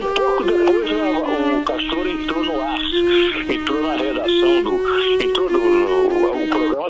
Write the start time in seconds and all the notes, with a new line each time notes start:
0.01 G4
0.42 F4
0.82 D#4
1.24 D4
1.68 D#4
2.91 F4
3.30 D#4
4.24 F4
4.64 F#4
5.48 F4
5.87 F#4
6.11 F4
6.33 D#4